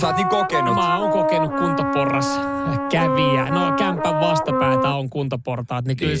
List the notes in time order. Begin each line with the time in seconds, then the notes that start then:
0.00 F#4
0.51 F4
1.00 D#4
1.48 C#4
2.98 C4
3.46 C#4
3.96 D#4
4.46 C4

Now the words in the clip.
Sä oot niin kokenut. Mä oon kokenut kuntoporras kävijä. No kämpän vastapäätä on kuntoportaat, niin kyllä Niin.